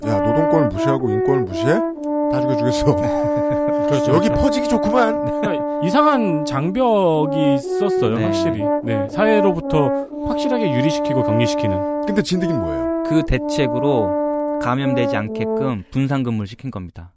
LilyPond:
\new Staff \with { instrumentName = "horn" } { \time 4/4 \tempo 4 = 122 d'4. e'8 fis'4 e'4 | d'1~ | d'1~ | d'2~ d'8 cis'4 fis'8~ |
fis'8 e'4 d'8 cis'8 d'4 cis'8~ | cis'8 d'2.~ d'8~ | d'4 e'2 d'4~ | d'2 cis'4 a4 | }